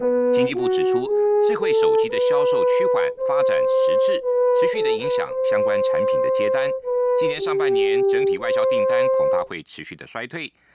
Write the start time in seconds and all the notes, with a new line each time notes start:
0.00 B3
0.54 F#4
1.05 G#4
1.58 A4
2.09 B4
3.17 C5
4.22 B4
4.73 A4
5.00 B4
5.27 C5
6.83 B4
7.37 G4
8.39 C5